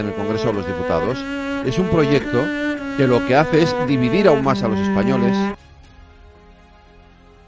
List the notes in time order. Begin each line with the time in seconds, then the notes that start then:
0.00 A3
0.54 B3
1.11 C#4
1.65 A3
2.23 D4
2.78 C#4
3.36 B3
3.88 A3
4.45 G3